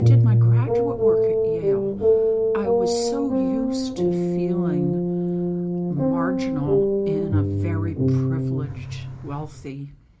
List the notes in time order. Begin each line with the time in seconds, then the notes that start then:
0.00 A#2
0.67 A#3
0.97 A3
1.62 G3
2.00 A3
2.64 A#3
3.29 C4
3.97 F3
5.98 C4
6.66 G3
7.29 G2
7.98 C3